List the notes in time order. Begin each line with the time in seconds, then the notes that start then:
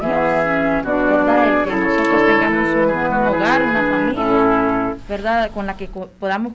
0.00 E3 B3 G#4 E5
0.44 C#4
0.82 B2 D4 F#4 D5
1.26 G#4
1.64 C#3 E4 A4 C#5
2.08 D3
2.48 E3 B4
2.87 B3 G#4
3.11 F#4
3.30 E4 G#4
3.74 D4
4.11 A2 C#4 E4 A4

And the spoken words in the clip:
Dios, ¿verdad? El que nosotros tengamos un, un hogar, una familia, ¿verdad? Con la que podamos